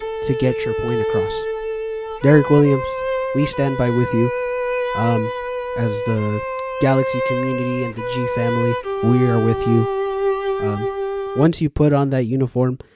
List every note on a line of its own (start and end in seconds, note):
0.00 2.20 A4
2.20 2.64 B4
2.64 3.52 C5
3.52 6.16 B4
6.16 7.93 C5
7.97 8.83 B4
8.83 11.47 G4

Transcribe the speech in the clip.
to get your point across. Derek Williams, we stand by with you. Um, as the Galaxy community and the G family, we are with you. Um, Once you put on that uniform,